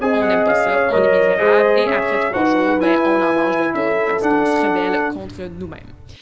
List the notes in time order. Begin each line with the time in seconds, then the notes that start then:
0.00 C4 G#4 D#5 G#5
0.21 F#5
0.45 C#4 F5
0.71 C#5
0.90 F#3 A#4 D#5
1.38 G#3 G#4 C5
1.85 C#4 C#5 E5
2.32 D#4 F#4 B4 F#5
2.79 E4 G#5
3.74 C#4 A4 E5
4.20 D4 F#5